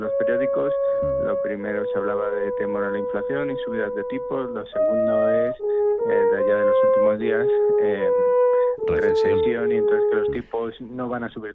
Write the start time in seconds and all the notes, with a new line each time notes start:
0.00 C#5
1.58 B4
4.72 D#5
5.59 G#4
5.98 A#4
6.37 C5
7.19 G#4
7.96 B4
8.78 A4
9.56 G#4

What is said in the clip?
los periódicos. Mm. Lo primero se hablaba de temor a la inflación y subidas de tipos. Lo segundo es, eh, de allá de los últimos días, eh, recesión. y entonces que los mm. tipos no van a subir